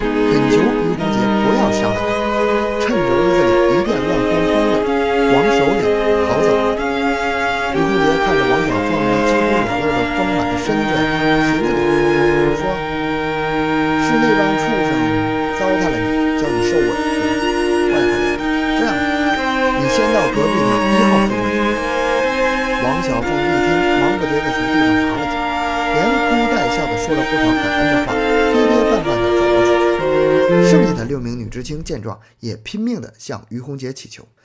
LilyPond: <<
  \new Staff \with { instrumentName = "violin" } { \time 4/4 \tempo 4 = 62 gis'4 dis''2 cis''4 | dis''4 f''4 dis''4 f''4 | g''4 f''2 g''4 | gis''4 g''2.~ |
g''4 ais''4. gis''8 g''4~ | g''8 gis''8 ais''4 gis''2 | f''4 g''4 f''2 | g''4 f''8 dis''8 d''4 c''4 | }
  \new Staff \with { instrumentName = "violin" } { \time 4/4 dis'4 ais'4 b'4 ais'4 | gis'1 | g'4 c''4 ais'2~ | ais'1~ |
ais'1 | c''4 cis''4 c''2 | ais'1~ | ais'4 a'4 ais'4. a'8 | }
  \new Staff \with { instrumentName = "viola" } { \time 4/4 b4 dis'4 gis'4 f'4 | dis'4 cis'4 gis4 cis'4~ | cis'8 dis'4. d'4 dis'4 | f'4 dis'2.~ |
dis'4 f'8 dis'8 f'4 dis'4~ | dis'1 | f'4 dis'4 d'2 | dis'8 d'8 dis'4 f'4 fis'8 f'16 dis'16 | }
  \new Staff \with { instrumentName = "cello" } { \time 4/4 gis4 g4 gis4 ais4 | c'4 cis'4 c'4 cis'4 | ais4 gis4 ais4 dis4 | d4 dis2. |
dis'4 d'2 dis'8 d'8 | c'8 ais8 gis8 g8 gis8 ais8 c'4 | d'4 dis'4 ais2 | dis'8 d'8 c'4 ais4 dis8 f8 | }
>>